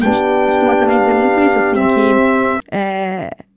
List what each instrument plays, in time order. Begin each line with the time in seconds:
0.00 tuba B3, trombone D4, horn G4, trumpet G5
0.88 trumpet F5
1.74 tuba C4, trombone C4, trumpet E5